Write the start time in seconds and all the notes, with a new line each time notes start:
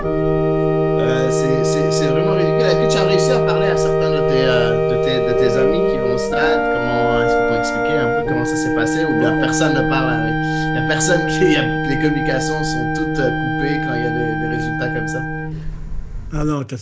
0.00 D#3 G4 A#4 D#5
5.34 G3
6.29 A#3 D4 F5
8.23 D#3 D#4 G5